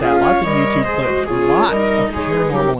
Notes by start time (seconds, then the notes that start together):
0.00 C#4 F4 G#4 F5
0.22 C#5
0.43 G3 A#4 D#5
0.84 G#3 G#4 C5
1.04 F#4
1.24 C#3 F4 G#4 C#5
1.68 G3 D#4 A#4 D#5
2.10 G#3 G#4 C#5
2.33 B4
2.51 F#3 G4 A#4